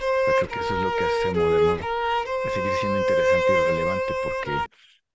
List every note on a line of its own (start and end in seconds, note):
0.00 0.44 C5
0.49 1.34 A#4
1.34 1.78 G#4
1.81 2.25 A#4
2.25 4.44 C5
4.44 4.66 A#4